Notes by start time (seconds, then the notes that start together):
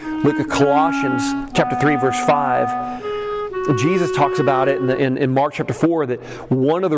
0.00 D#4
0.46 C#4
1.50 B3
3.00 G#4
3.50 F#4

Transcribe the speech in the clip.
Look at Colossians chapter 3, verse 5. Jesus talks about it in, the, in, in, Mark chapter 4 that one of the